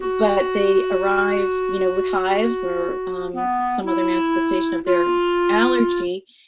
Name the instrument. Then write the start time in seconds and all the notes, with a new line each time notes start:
clarinet
0.00 F#4
3.33 B3
3.83 E4
4.84 F4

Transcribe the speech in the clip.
but they arrive, you know, with hives or um, some other manifestation of their allergy